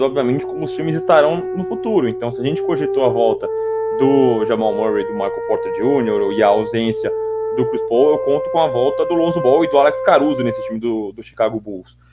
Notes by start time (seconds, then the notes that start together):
0.00 F#4
2.28 G4
3.40 A4
4.53 A#4
6.82 A4
7.93 C5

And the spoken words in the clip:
obviamente como os times estarão no futuro. Então, se a gente cogitou a volta do Jamal Murray, do Michael Porter Jr. e a ausência do Chris Paul, eu conto com a volta do Lonzo Ball e do Alex Caruso nesse time do, do Chicago Bulls.